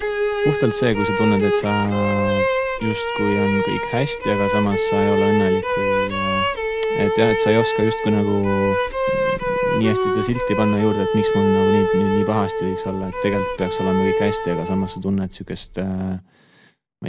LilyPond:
\new Staff \with { instrumentName = "violin" } { \time 4/4 \tempo 4 = 128 gis'2 ais'4 gis'8 ais'8 | c''2 ais'2~ | ais'4 b'4 a'2 | b'4 cis''4 a'2~ |
a'2 b'4 c''4 | b'4 fis'4 b'4 a'4~ | a'1 | b'4 a'2. | }